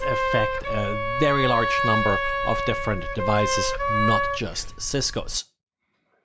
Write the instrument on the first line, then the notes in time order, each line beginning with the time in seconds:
oboe
0.00 C5
0.64 C#5
3.17 C5
3.77 C#5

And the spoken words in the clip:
affect a very large number of different devices, not just Cisco's.